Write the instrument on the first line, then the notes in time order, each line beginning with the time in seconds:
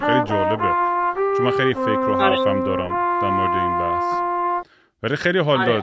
trombone
0.00 D4
0.29 D#4
0.59 F4
1.15 G4
1.73 C4
2.89 F4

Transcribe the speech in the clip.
خیلی جالبه. چون من خیلی فکر و آره. حرفم دارم در مورد این بحث. ولی خیلی حال آره، داد.